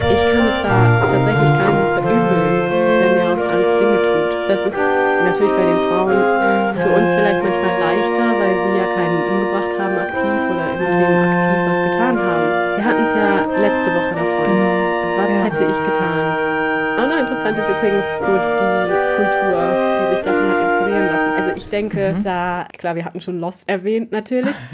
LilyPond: <<
  \new Staff \with { instrumentName = "clarinet" } { \time 4/4 \tempo 4 = 89 d''4 f''2 c''4~ | c''4 d''2 g''4 | dis''4 f''4 gis''4 ais''4~ | ais''2~ ais''8 g''4. |
a''2 f''4 g''4 | a''4 ais''2 g''4~ | g''2. f''4 | g''4 dis''4 f''4 g''4 | }
  \new Staff \with { instrumentName = "clarinet" } { \time 4/4 ais'2. a'4 | c''4 ais'2 g'4~ | g'4 gis'8 ais'8 c''4 cis''4 | d''2. c''4~ |
c''2 d''4 ais'4 | c''4 d''2 ais'4~ | ais'2 dis''4 d''4~ | d''4 c''4 ais'2 | }
  \new Staff \with { instrumentName = "saxophone" } { \time 4/4 ais8 c'8 d'8 dis'8 f'2~ | f'2. d'4 | dis'4 c'4 f'2~ | f'2. e'4 |
f'2. dis'4~ | dis'4 f'2 dis'4~ | dis'2 ais'2 | g'2 f'4 dis'4 | }
  \new Staff \with { instrumentName = "double bass" } { \time 4/4 ais4 ais,8 c8 d8 dis8 f4 | a4 ais2 b4 | c'4 gis8 g8 f4 ais4~ | ais2. c'4 |
f2 ais4 dis'8 d'8 | c'4 ais2 dis4~ | dis2 dis'4 ais4 | b4 c'4 d'4 dis'4 | }
>>